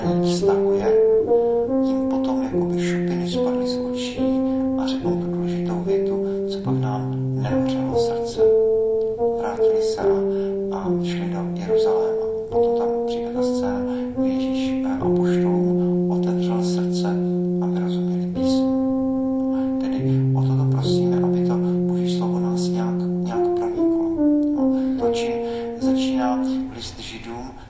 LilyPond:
\new Staff \with { instrumentName = "tuba" } { \time 4/4 \tempo 4 = 72 f8 g8 a8 ais8 c'4 f4 | b4 c'4 f4 g4 | c4 c'8 ais8 a4 ais8 a8 | g4 f4 a4 ais4 |
b4 c'4 f2~ | f2 c'2 | c4 f2. | f'8 e'8 d'8 c'8 ais4 c'4 | }